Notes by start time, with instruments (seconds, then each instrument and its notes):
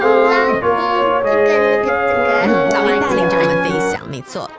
0.00 tuba A3, trombone C4, horn C5, trumpet F5
0.47 trumpet D#5
0.61 tuba A#3, trombone F4, horn A#4, trumpet C#5
0.93 horn C#5
1.22 tuba G#3, trombone G#4, trumpet D#5
1.52 horn C5
1.82 tuba C#4, horn C#5, trumpet F5
2.15 tuba B3
2.44 tuba A#3, trombone C#4, trumpet F#5
2.76 tuba G#3
3.05 tuba F#3, horn B4, trumpet G#5
3.39 tuba F3
3.66 tuba F#3, horn A#4, trumpet F#5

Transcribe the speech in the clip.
老鹰，这个那个这个。嗯，老鹰带领着我们飞翔，没错。